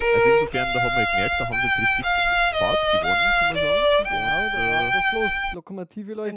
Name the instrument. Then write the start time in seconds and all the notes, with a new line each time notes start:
violin
0.00 A#4
0.53 F5
1.51 G5
2.03 F5
2.52 D#5
3.03 F5
3.54 D5
4.04 G5